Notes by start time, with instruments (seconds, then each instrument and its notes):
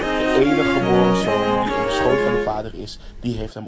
0.00 cello C4 D#4, flute G#4, violin D#5
0.23 flute F#4
0.42 cello C#4, flute F4, violin F5
0.80 cello F#3, flute A#4, violin D#5
1.25 cello G#3 C4, flute G#4
1.67 cello A#3 C#4, violin C#5
1.88 cello D#4, flute G4
2.06 cello G#3 F4, flute G#4